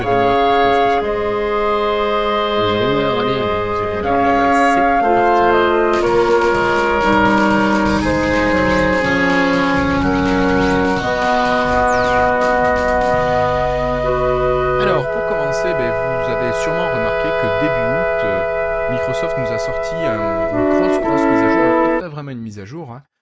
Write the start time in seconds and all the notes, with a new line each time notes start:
0.00 C#3 G#4 C#5 F5
1.00 G#3 C5 D#5
4.02 C#4 C#5 F5
5.00 A3 F4 C5
5.51 D#5
6.01 A#3 A#4 C#5
6.51 G#3
7.01 G3 D#4
8.00 G#3 G#4 C5
8.51 F#3
9.01 F3 C#4 C#5
10.01 F#3 F#4 A#4
11.00 B3 D#5
14.03 F#4 B4
15.01 E3 G#4 E5
20.00 E4
20.50 D4 F#4
21.01 C#4 E4 A4
21.55 B3